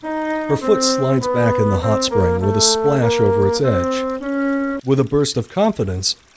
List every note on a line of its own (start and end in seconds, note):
0.02 0.60 D#4
0.60 1.20 C4
1.20 1.80 B3
1.81 2.10 C4
2.10 2.40 A#3
2.40 3.00 A3
3.00 3.60 A#3
3.62 4.20 C4
4.20 4.79 C#4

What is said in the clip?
Her foot slides back in the hot spring with a splash over its edge. With a burst of confidence,